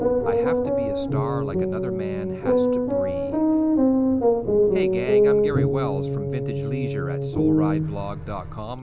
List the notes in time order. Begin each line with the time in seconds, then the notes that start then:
0.00 B3
0.23 A#3
0.43 B3
0.64 C#4
1.09 C#3
1.53 F#3
2.45 B3
2.87 C#4
3.32 D#4
3.76 C4
4.21 A#3
4.46 G#3
4.69 F#3
5.06 G#3
5.54 C#3
7.35 D#3